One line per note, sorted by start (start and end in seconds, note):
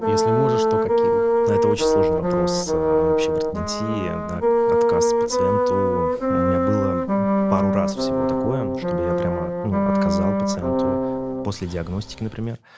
0.00 0.87 A3
0.87 1.75 A#3
1.78 2.21 D#3
2.21 2.65 F3
2.65 3.53 D#3
3.53 4.40 G#3
4.40 5.28 A#3
5.29 6.18 B3
6.19 7.07 C4
7.07 7.95 G3
7.95 8.80 C3
8.80 9.69 F3
9.70 10.58 G3
10.59 11.47 C3